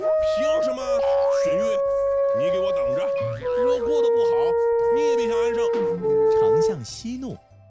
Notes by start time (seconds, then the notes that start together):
0.00 D#5
0.78 C#5
3.41 B4
3.78 A#4
6.00 A4